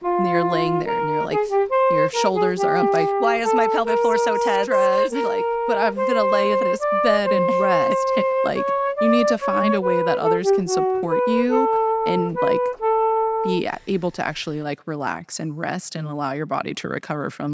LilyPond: \new Staff \with { instrumentName = "saxophone" } { \time 4/4 \tempo 4 = 141 f'2 ais'4 gis'8 g'8 | c''4 ais'8 gis'8 g'2 | a'4 ais'2 c''4 | ais'2 c''2 |
d''4 c''2. | cis''4 d''4 cis''4 b'4 | a'8 g'8 fis'4 b'4 a'4~ | a'4 b'4 a'2 | }